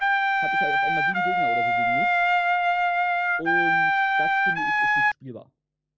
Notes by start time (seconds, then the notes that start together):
0.00 G5
1.14 F5
3.44 G5
4.55 G#5